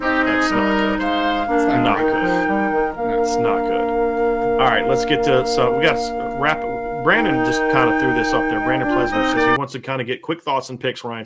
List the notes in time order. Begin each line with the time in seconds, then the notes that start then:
0.00 C4 D#4 G4 D#5
0.25 G#4
0.49 G3 A#4
0.98 G#3 C5 F5
1.47 A#3 D4 A#4
1.72 G#3
1.94 D#3 D#4 G5
2.21 F3
2.47 G3
2.71 D#3
2.94 A#3 D4 F5
7.12 D#3 D#4 G5
8.59 D#4
8.81 D4
8.88 F4
9.09 C4 D#4 D#5
9.35 A#3 D5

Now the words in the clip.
that's not good. It's not, not good. No, it's not good. All right, let's get to so we got wrap. Brandon just kind of threw this up there. Brandon Plesner says he wants to kind of get quick thoughts and picks, Ryan.